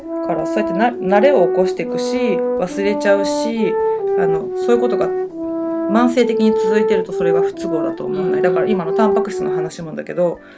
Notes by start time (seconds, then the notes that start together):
0.00 E4
0.90 F#4
1.77 B3
2.68 D4
3.55 A4
3.99 G4
4.40 F#4
5.29 E4
6.18 A4
7.07 G4
7.52 E4
7.97 F#4
8.82 G4
9.26 F#4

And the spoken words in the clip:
からそうやってな慣れを起こしていくし忘れちゃうしあのそういうことが慢性的に続いてるとそれが不都合だと思わない、うん。だから今のタンパク質の話もだけど